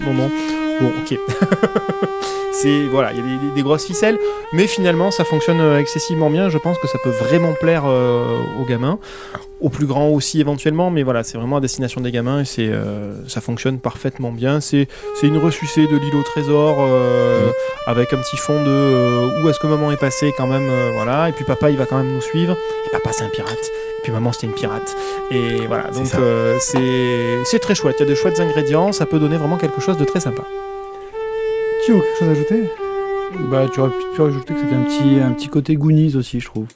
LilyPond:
\new Staff \with { instrumentName = "violin" } { \time 4/4 \tempo 4 = 54 dis'4 g'2~ g'8 gis'8 | ais'2 c''4 ais'4 | g'1~ | g'4. gis'8 ais'4 c''4 |
d''2 c''4 a'4~ | a'2 g'4. c''8 | b'4 a'4 g'2 | a'4. g'8 fis'4 d'4 | }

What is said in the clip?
Non, non. Bon, ok. c'est voilà, il y a des, grosses ficelles, mais finalement ça fonctionne excessivement bien. Je pense que ça peut vraiment plaire aux gamins, aux plus grands aussi éventuellement, mais voilà, c'est vraiment à des gamins et c'est euh, ça fonctionne parfaitement bien. C'est c'est une ressucée de l'île au trésor euh, avec un petit fond de euh, où est-ce que maman est passé quand même, euh, voilà. Et puis papa il va quand même nous suivre. Et papa c'est un pirate. Et puis maman c'était une pirate. Et voilà, donc euh, c'est c'est très chouette. Il y a de chouettes ingrédients. Ça peut donner vraiment quelque chose de très sympa. Tu as quelque chose à ajouter? Bah, tu aurais pu rajouter que ça fait un petit, un petit côté Goonies aussi, je trouve.